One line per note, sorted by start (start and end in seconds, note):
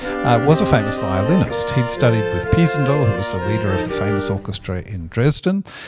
0.00 0.48 B3
0.00 0.52 D4
0.00 1.22 G4
0.00 0.50 F5
0.49 1.45 C4
0.49 0.76 C4
0.49 1.48 D#5
0.76 0.97 D4
0.97 1.45 C4
1.22 1.47 A4
1.48 1.95 A#3
1.48 3.65 F4
1.48 1.97 A#4
1.48 1.96 D5
1.95 2.43 F3
1.95 2.46 A4
1.95 2.43 C5
2.43 2.92 A3
2.43 3.17 C5
2.43 2.91 F5
2.92 3.40 A#3
2.92 3.38 D5
3.17 3.65 A#4
3.38 3.89 F3
3.38 3.86 C5
3.65 3.89 D#4
3.65 3.88 A4
3.87 4.37 G3
3.87 4.40 D4
3.87 4.36 G4
3.87 4.35 A#4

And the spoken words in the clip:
uh, was a famous violinist. He'd studied with Pisendel, who was the leader of the famous orchestra in Dresden,